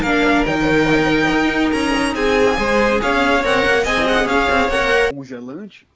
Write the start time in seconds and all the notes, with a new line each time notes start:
0.00 A#3 D4 A#4 F5
0.46 D#3 D#4 G5
1.29 D#4
1.71 C#4 A#5
2.15 C4 G#4 G#5
2.56 G#3 G#4 C5
3.01 C#4 C#5 F5
3.44 C4 A#4 F#5
3.65 A#3
3.83 C4 G#4 D#5 G#5
4.07 F#5
4.25 C#4 C#5 F5
4.50 C4
4.68 A#3 A#4 F#5